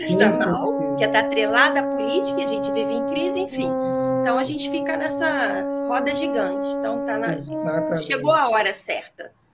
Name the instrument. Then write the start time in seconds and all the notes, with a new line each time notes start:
horn
0.00 D#4
0.50 C#4
3.50 C4
4.51 C#4
7.47 D#4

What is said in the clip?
Está mal, porque está atrelada à política, a gente vive em crise, enfim. Então a gente fica nessa roda gigante. Então tá na... chegou a hora certa,